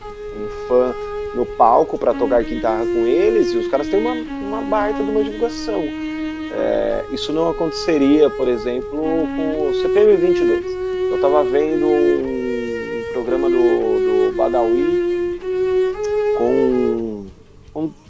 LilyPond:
\new Staff \with { instrumentName = "viola" } { \time 4/4 \tempo 4 = 113 gis'1 | cis'8 dis'8 f'2 dis'4 | cis'2 dis'2~ | dis'4 gis'2.~ |
gis'4 cis'4 fis'4 f'4 | fis'2 f'4 ais'4~ | ais'4 f'4 fis'4 f'4~ | f'4 fis'4 gis'4 a'8 gis'8 | }